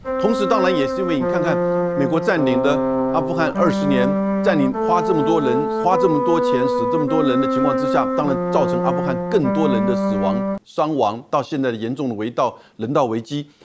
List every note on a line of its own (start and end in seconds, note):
0.04 1.19 C4
1.19 2.34 F3
2.34 3.51 C3
3.53 4.71 G3
4.72 5.88 A3
5.88 7.06 B3
7.06 8.24 C4
8.24 9.41 F3
9.41 10.58 G3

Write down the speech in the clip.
同时，当然也是因为你看看美国占领的阿富汗二十年，在你花这么多人，花这么多钱，死这么多人的情况之下，当然造成阿富汗更多人的死亡、伤亡，到现在的严重的危道人道危机，